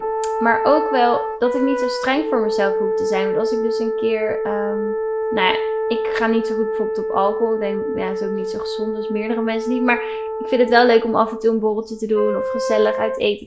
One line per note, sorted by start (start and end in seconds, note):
0.00 1.42 A4
1.42 2.13 B4
2.14 12.14 A4
12.14 13.21 C5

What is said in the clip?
Maar ook wel dat ik niet zo streng voor mezelf hoef te zijn. Want als ik dus een keer, um, nou ja, ik ga niet zo goed bijvoorbeeld op alcohol. Ik denk, ja, is ook niet zo gezond, dus meerdere mensen niet. Maar ik vind het wel leuk om af en toe een borreltje te doen of gezellig uit eten